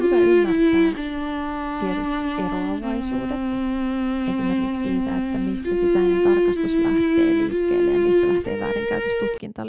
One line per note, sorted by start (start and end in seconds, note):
0.00 0.46 F4
0.46 0.93 E4
0.96 2.82 D4
2.82 5.63 C4
5.65 6.56 F4
6.56 7.50 E4
7.50 8.44 F4
8.45 9.38 A#4